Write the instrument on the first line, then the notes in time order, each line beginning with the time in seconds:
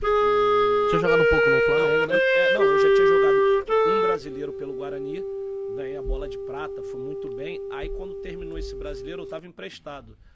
clarinet
0.02 G#4
1.04 A#4
2.09 C5
2.58 G4
3.67 A4
4.17 G4